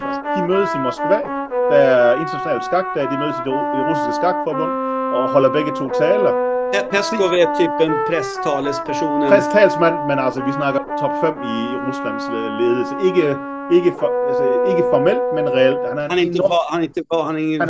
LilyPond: \new Staff \with { instrumentName = "trombone" } { \time 4/4 \tempo 4 = 120 cis'8 d'8 e'4 d'8 cis'8 b4 | fis'2 e'4 d'4~ | d'4 c'2~ c'8. b16~ | b4.~ b16 e'4 d'4 a'16~ |
a'16 g'8 fis'8 e'8 d'2~ d'16~ | d'8. cis'4 d'4 cis'4~ cis'16~ | cis'1 | b1 | }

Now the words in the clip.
Altså, de mødes i Moskva, der er international skakdag, de mødes i det russiske skakforbund og holder begge to taler. Pe- Peskov är typ en presstalespersonen. Præstalsmand, men altså, vi snakker top 5 i, i Ruslands ledelse. Ikke, ikke, for, altså, ikke formelt, men reelt. Han er, Han är inte, enorm, va- han är inte, va- han är ingen han